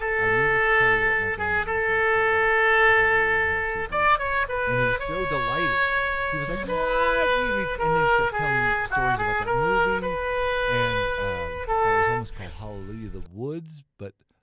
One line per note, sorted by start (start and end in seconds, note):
0.00 1.38 A4
1.38 1.65 G#4
1.66 3.88 A4
3.91 4.18 D5
4.18 4.46 C#5
4.48 4.99 B4
4.99 6.66 C#5
6.67 7.78 B4
7.78 8.32 A#4
8.32 8.87 G#4
8.90 9.17 F#4
9.17 9.45 G#4
9.45 10.01 A#4
10.01 11.67 B4
11.67 12.22 A4